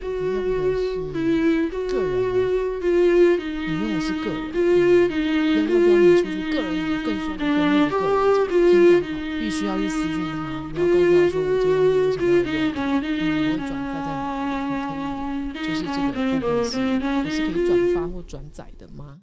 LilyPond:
\new Staff \with { instrumentName = "viola" } { \time 4/4 \tempo 4 = 106 fis'2 e'4 fis'4~ | fis'4 f'4 dis'2 | f'4 dis'4 f'4 dis'4~ | dis'4 d'4 g'4 f'4 |
dis'2. f'4 | fis'4. f'8 dis'8 cis'8 dis'4 | cis'2.~ cis'8 dis'8 | cis'8 c'8 ais8 c'8 cis'8 dis'8 f'4 | }